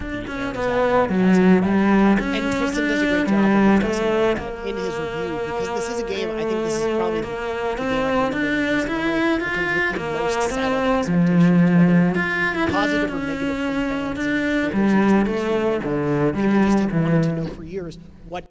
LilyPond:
\new Staff \with { instrumentName = "cello" } { \time 4/4 \tempo 4 = 110 d'8 cis'8 b4 fis4 g4 | cis'4 d'4 g4 a4 | ais2.~ ais16 a8.~ | a4~ a16 ais4 c'4 d'8.~ |
d'16 e'4 f'4 ais4 c'8.~ | c'16 f2 f'8. e'16 d'8. | cis'2 d'4 g4 | a4 d4 g4 e4 | }